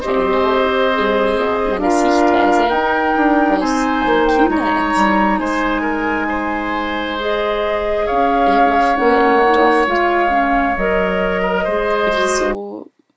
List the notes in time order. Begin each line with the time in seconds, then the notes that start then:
0.00 C4 G4 C5 D#5
0.92 G#4
1.77 D4 F4 A#4 F5
2.68 D#4 G5
3.16 D4
3.58 C4 C5 G#5
4.05 A#3
4.26 G5
4.48 G#3 C#5 A#5
4.96 G3
5.38 G#3 C5 G#5
5.81 A#4
6.28 C5
7.19 G#4 D#5
8.05 C#4 C#5 F5
8.96 A#3 C#4 F#5
9.42 D#4
9.86 G#3 F4 F5
10.29 C#4
10.76 F#3 A#4 D#5
11.41 A#4
11.63 G#3 G#4 C5
12.12 F#4